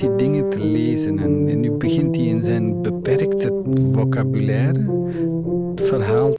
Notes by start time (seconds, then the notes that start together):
0.00 G3
0.59 D#3
1.21 D3
1.83 E3
2.42 F3
3.05 G3
3.65 C3
4.87 F3
5.12 E3
5.45 F3
5.78 G3
6.06 A3